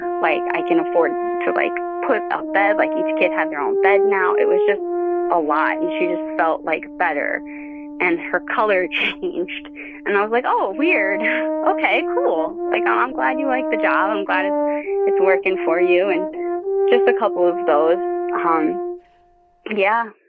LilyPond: \new Staff \with { instrumentName = "horn" } { \time 4/4 \tempo 4 = 101 f'1 | dis'2 g'4 gis'4 | f'4 dis'2 d'4~ | d'1~ |
d'2 dis'2 | f'8. dis'16 f'4 dis'2 | d'4 g'4 f'4 dis'8 f'8 | g'4 f'2. | }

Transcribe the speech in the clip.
Like I can afford to like put a bed, like each kid had their own bed now. It was just a lot. And she just felt like better. And her color changed. And I was like, oh, weird. okay, cool. Like I'm glad you like the job. I'm glad it's it's working for you. And just a couple of those. Um, yeah,